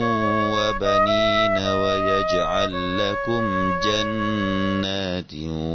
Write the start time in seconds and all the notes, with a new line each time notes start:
0.00 C#5
0.82 D#5
1.06 E5
1.62 D#5
2.71 C#5